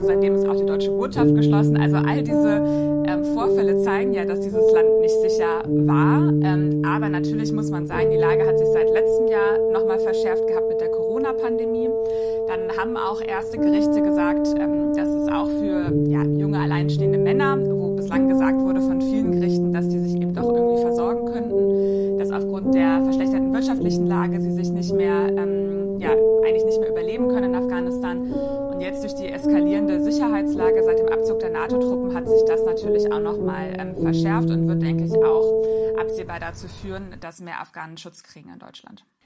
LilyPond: \new Staff \with { instrumentName = "tuba" } { \time 4/4 \tempo 4 = 53 g4 d4 d'4 g4 | a4 d2 a4~ | a1 | d'2 d4 g4 |
c'4 f4 ais4 g4 | c'4 f4 g4 a4 | b4 cis'4 d'4 a4 | b8 a8 gis8 fis8 e4 a4 | }